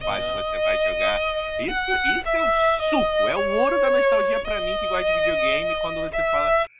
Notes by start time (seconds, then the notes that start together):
0.00 D#5
1.67 F#5
2.25 E5
2.79 D#5
3.35 C#5
4.44 D#5
6.13 E5